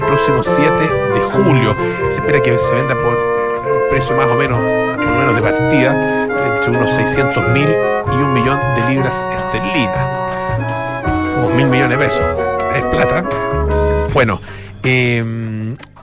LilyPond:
<<
  \new Staff \with { instrumentName = "trumpet" } { \time 4/4 \tempo 4 = 136 c''4 d''2 c''4~ | c''2 d''2~ | d''16 c''4 d''4 dis''4 f''8.~ | f''16 fis''4 gis''4 f''4 gis''8.~ |
gis''16 f''4 dis''4 cis''4 gis''8.~ | gis''16 ais''2.~ ais''8. | gis''4 fis''4 gis''8 fis''8 e''4 | fis''8 e''8 dis''4 cis''4 b'4 | }
  \new Staff \with { instrumentName = "horn" } { \time 4/4 a'8 b'8 c''4 b'4 g'4 | a'8 ais'8 c''4. ais'4.~ | ais'16 c''4 ais'4 a'4 ais'8.~ | ais'4~ ais'16 gis'2~ gis'8.~ |
gis'8. cis''8 c''4 gis'4 cis''8.~ | cis''1~ | cis''4. b'4. cis''4~ | cis''4 b'4 gis'2 | }
  \new Staff \with { instrumentName = "trombone" } { \time 4/4 e'4 a'4 g'8 f'8 e'4 | f'1~ | f'2~ f'16 dis'4 f'8.~ | f'16 dis'2 cis'4 dis'8.~ |
dis'16 cis'8 gis'4 fis'8 f'4.~ f'16~ | f'16 fis'2.~ fis'8. | e'4 fis'4 e'8 fis'8 gis'4 | fis'2 e'4 dis'4 | }
  \new Staff \with { instrumentName = "tuba" } { \time 4/4 a4 f4 g4 c4 | f8 g8 a4 ais2~ | ais16 a4 ais4 c'4 d'8.~ | d'16 dis'4 c'4 cis'4 c'8.~ |
c'16 cis'8 f8 gis4 cis4.~ cis16~ | cis16 fis2.~ fis8. | cis'4 dis'4 e'8 dis'8 cis'8 b8 | ais4 b4 cis'4 gis4 | }
>>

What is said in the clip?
próximo 7 de julio. Se espera que se venda por un precio más o menos, por lo menos de partida, entre unos 600 mil y un millón de libras esterlinas. Como mil millones de pesos. Es plata. Bueno, eh,